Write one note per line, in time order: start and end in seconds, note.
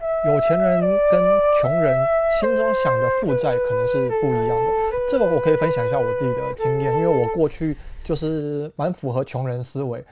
0.00 0.81 E5
0.81 1.63 D5
1.63 2.42 E5
2.42 3.24 C5
3.27 4.09 B4
4.09 4.91 A4
4.91 6.55 B4
6.58 7.40 A4